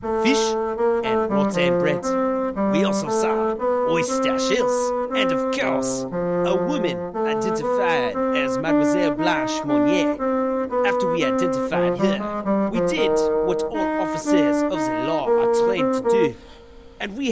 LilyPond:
\new Staff \with { instrumentName = "bassoon" } { \time 4/4 \tempo 4 = 118 a4. ais8 a8 g8 f4 | c'4 g4 a4 b4 | c'4 b4 c'4 c4 | f2 a4 b4 |
c'4 d'4 dis'4 d'4 | c'4 b4 c'4 f8 g8 | gis8 g8 f8 dis4. dis'4 | d'4 dis'4 ais4 c'8 ais8 | }